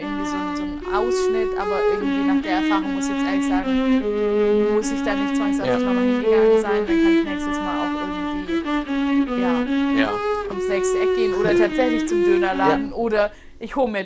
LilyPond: \new Staff \with { instrumentName = "viola" } { \time 4/4 \tempo 4 = 149 d'2 fis'2 | gis'4 cis'4 dis'4 cis'4~ | cis'4 c'4 gis2 | cis'2 b4. a8~ |
a8 gis8 e'4 d'2~ | d'4 e'8 d'8 cis'4 b4 | cis'4 gis'4 fis'2~ | fis'8 f'8 dis'4 f'4 cis'4 | }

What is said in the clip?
irgendwie so ein, so ein Ausschnitt, aber irgendwie nach der Erfahrung muss ich jetzt ehrlich sagen, muss ich da nicht zwangsläufig Ja. nochmal hingegangen sein. Dann kann ich nächstes Mal auch irgendwie, ja, Ja, ums nächste Eck gehen oder tatsächlich zum Dönerladen oder ich hole mir